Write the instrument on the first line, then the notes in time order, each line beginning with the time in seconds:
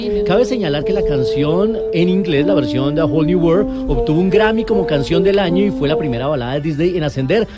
tuba
0.00 G#3
0.80 A3
2.35 D4
3.53 C4
3.93 A#3
4.29 A3
4.70 A#3
5.10 G3
5.48 C4
5.87 A#3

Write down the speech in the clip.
Cabe señalar que la canción en inglés, la versión de A Whole New World, obtuvo un Grammy como canción del año y fue la primera balada de Disney en ascender